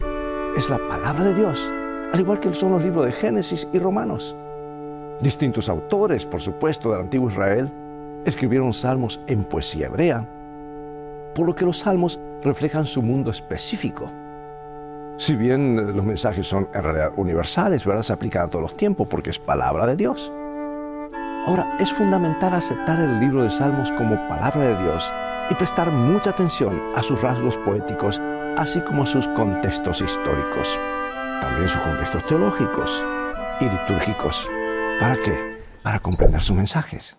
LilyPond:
<<
  \new Staff \with { instrumentName = "flute" } { \time 4/4 \tempo 4 = 54 d''4 e''4 fis''2~ | fis''1~ | fis''1~ | fis''1~ |
fis''2. a''4~ | a''8 g''8 fis''4 e''4 d''4 | cis''4 fis''2 d''4 | e''4 d''4 e''8. d''16 c''4 | }
  \new Staff \with { instrumentName = "oboe" } { \time 4/4 a'1~ | a'1~ | a'1~ | a'1~ |
a'1~ | a'2 b'2 | a'2. g'4~ | g'4. fis'8 b'4 a'4 | }
  \new Staff \with { instrumentName = "clarinet" } { \time 4/4 fis'4 e'4 d'2~ | d'1~ | d'1~ | d'1~ |
d'2. e'8 d'8 | e'4 d'4 b2 | e'4 d'2. | c'4 d'4 b4 e'4 | }
  \new Staff \with { instrumentName = "bassoon" } { \time 4/4 d'4 cis'4 d'4 d4~ | d1~ | d1~ | d1~ |
d2 d'4 cis'4~ | cis'4 d'4 gis2 | a4 d4 d'4 b4 | c'4 b4 gis4 a4 | }
>>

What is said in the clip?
Es la palabra de Dios, al igual que son los libros de Génesis y Romanos. Distintos autores, por supuesto, del antiguo Israel, escribieron salmos en poesía hebrea, por lo que los salmos reflejan su mundo específico. Si bien los mensajes son en realidad universales, ¿verdad? Se aplican a todos los tiempos porque es palabra de Dios. Ahora, es fundamental aceptar el libro de Salmos como palabra de Dios y prestar mucha atención a sus rasgos poéticos, así como a sus contextos históricos, también sus contextos teológicos y litúrgicos. ¿Para qué? Para comprender sus mensajes,